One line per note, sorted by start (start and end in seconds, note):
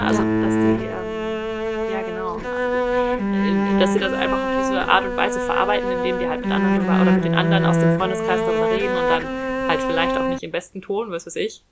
0.00 0.78 A2
0.78 2.38 A3
2.43 3.18 B3
3.18 3.98 G3
4.00 4.80 C4
4.83 6.42 B3
6.42 6.80 G3
6.80 7.19 F#3
7.19 7.99 E3
8.01 8.80 A3
8.80 9.20 B3
9.22 10.39 C4